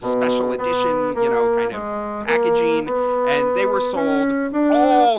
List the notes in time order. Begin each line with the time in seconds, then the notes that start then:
0.02 B2
0.57 B3
1.14 A#3
1.71 G#3
2.26 A#3
2.85 B3
3.94 C#4
4.52 D4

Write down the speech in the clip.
special edition, you know, kind of packaging, and they were sold all